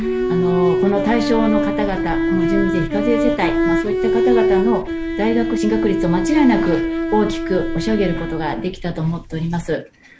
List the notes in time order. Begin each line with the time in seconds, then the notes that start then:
0.00 F#4
0.94 D4
1.94 E4
2.89 D4
3.40 E4
3.85 F#4
4.86 E4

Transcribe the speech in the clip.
あのこの対象の方々、この住民税非課税世帯、まあ、そういった方々の大学進学率を間違いなく大きく押し上げることができたと思っております。